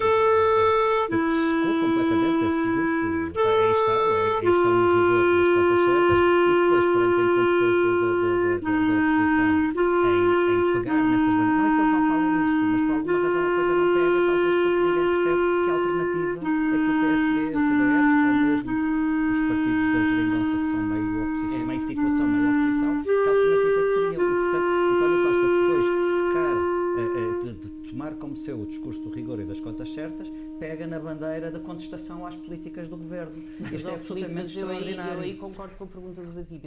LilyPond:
\new Staff \with { instrumentName = "clarinet" } { \time 4/4 \tempo 4 = 54 a'4 e'2 a'4 | f'2.~ f'8. dis'16~ | dis'8. f'4 dis'2 f'16~ | f'2~ f'8. dis'4 d'16~ |
d'8. dis'2. d'16~ | d'8. g'4 f'2~ f'16~ | f'8. dis'2.~ dis'16~ | dis'1 | }